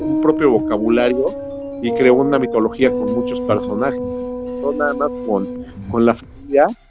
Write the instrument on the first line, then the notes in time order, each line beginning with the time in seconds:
tuba
0.00 D#4
0.92 C#4
1.86 A#3
2.82 B3